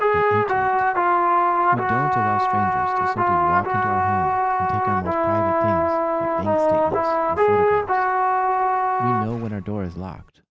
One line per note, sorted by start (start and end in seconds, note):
0.00 0.47 G#4
0.48 0.95 F#4
0.95 1.77 F4
1.78 3.17 F#4
3.17 3.64 F4
3.64 5.05 F#4
5.05 6.45 E4
6.45 6.91 D#4
6.94 7.37 E4
7.37 7.83 G#4
7.88 9.28 F#4